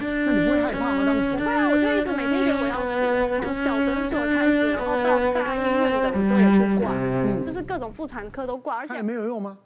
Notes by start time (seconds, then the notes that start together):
0.00 D4
0.73 C#4
1.38 D4
2.06 C#4
2.74 B3
3.44 C#4
4.12 D4
4.78 B3
5.46 C4
6.12 G3
6.85 C3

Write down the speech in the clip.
那你不会害怕吗？当时不会啊，我就一直每天觉得我要死了。从小诊所开始，然后到大医院的，我都也去挂，嗯，就是各种妇产科都挂，而且没有用吗？